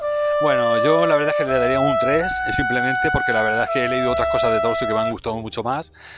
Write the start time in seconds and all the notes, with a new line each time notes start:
0.00 D5
1.46 E5
2.20 F#5
3.66 E5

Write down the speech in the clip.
Bueno, yo la verdad es que le daría un 3, simplemente porque la verdad es que he leído otras cosas de Tolstoy que me han gustado mucho más